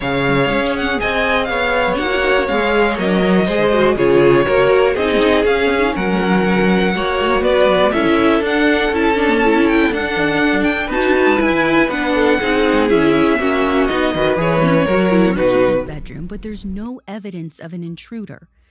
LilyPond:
<<
  \new Staff \with { instrumentName = "violin" } { \time 4/4 \tempo 4 = 121 f''4. fis''8 gis''4 f''4 | fis''4 f''4 dis''2 | cis''2 dis''4 f''4 | fis''2. d''4 |
e''4 fis''4 a''4. g''8 | fis''4. g''8 a''4 gis''4 | fis''2 e''2 | dis''4 cis''2 b'4 | }
  \new Staff \with { instrumentName = "violin" } { \time 4/4 cis''2 dis''4 cis''4~ | cis''2. c''4 | gis'4 ais'4 gis'2 | ais'2 cis''4 b'4 |
a'1~ | a'2 b'2~ | b'8 a'8 gis'2 fis'4~ | fis'8 b'4. ais'4 fis'4 | }
  \new Staff \with { instrumentName = "viola" } { \time 4/4 gis'1 | fis'4 gis'4 ais'4 gis'8 fis'8 | f'4 fis'4 dis'4 cis'4~ | cis'2 fis'2 |
e'4 d'4 e'8 d'8 e'4 | d'2 fis'4 e'4 | d'4 dis'4 e'4 cis'4 | dis'8 fis'8 gis'8 cis'8 fis'8 e'8 dis'4 | }
  \new Staff \with { instrumentName = "cello" } { \time 4/4 cis4 cis'4 c'4 b4 | ais4 gis4 fis4 gis4 | cis4 ais4 c'4 cis'4 | fis2 ais4 b4 |
cis'4 d'4 cis'2 | d'2 dis'4 e'4 | b4 c'4 cis'4 ais4 | b8 dis8 e4 fis4 b,4 | }
>>